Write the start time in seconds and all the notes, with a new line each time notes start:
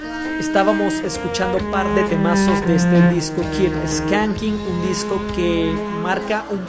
0.00 D#4
1.04 A#3
1.57 G#3
2.10 G3
2.65 F3
3.15 D#3
4.20 G#3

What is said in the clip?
Estábamos escuchando par de temazos de este disco Keep Skanking, un disco que marca un